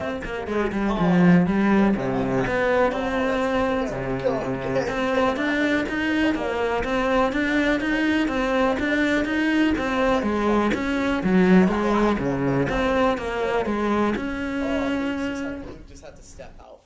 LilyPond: \new Staff \with { instrumentName = "cello" } { \time 4/4 \tempo 4 = 123 c'8 ais8 gis8 g8 f4 g4 | c4 b4 c'2 | c2 c'4 d'4 | dis'4 ais4 c'4 d'4 |
dis'4 c'4 d'4 dis'4 | c'4 gis4 cis'4 fis4 | gis4 cis4 c'4 ais4 | gis4 cis'2. | }